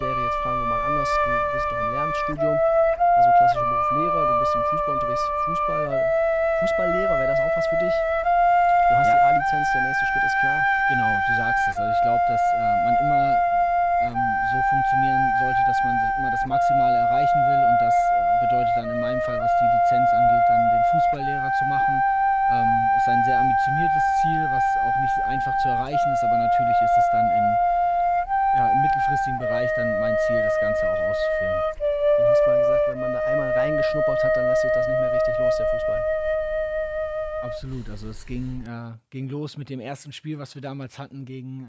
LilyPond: \new Staff \with { instrumentName = "flute" } { \time 4/4 \tempo 4 = 51 d''2 e''8 f''8 d''4~ | d''4 e''2 f''4 | g''2 f''2 | g''2 f''2 |
dis''8 f''4. g''2~ | g''2 f''2 | g''4 dis''2 d''4 | dis''1 | }